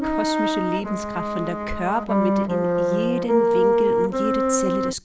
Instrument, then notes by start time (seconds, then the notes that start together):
bassoon
0.00 D#4
0.83 G#3
2.07 G3
2.47 F3
3.27 A#3
4.11 C4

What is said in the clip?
kosmische Lebenskraft von der Körpermitte in jeden Winkel und jede Zelle des